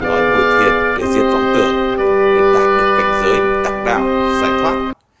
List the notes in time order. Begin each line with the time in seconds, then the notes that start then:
0.00 B3 G#4 D5 F5
0.97 C4 G4 C5 D#5
1.97 G3 B4 D5
3.94 C4 C5 D#5